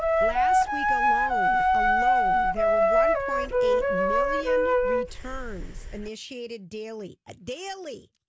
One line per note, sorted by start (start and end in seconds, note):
0.00 0.32 E5
0.32 0.64 F#5
0.66 1.28 G#5
1.28 2.54 F#5
2.55 3.14 E5
3.14 3.46 C#5
3.51 3.80 B4
3.80 4.44 C#5
4.44 5.07 B4